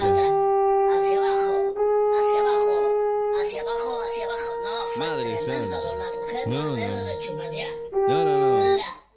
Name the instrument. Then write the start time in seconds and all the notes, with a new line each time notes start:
horn
0.00 G4
1.75 G#4
3.52 A#4
7.92 G4